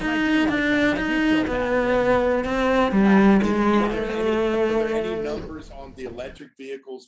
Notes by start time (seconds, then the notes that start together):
0.00 D#4
0.48 D4
0.96 D#4
1.47 B3
2.44 C4
2.91 G3
3.42 G#3
3.90 A3